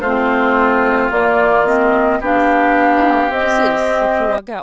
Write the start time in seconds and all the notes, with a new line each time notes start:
0.00 A3 C4 F4 C5
1.10 A#3 D5
1.66 C4 D#5
2.20 B3 D4 G4 F5
3.29 C4 D#5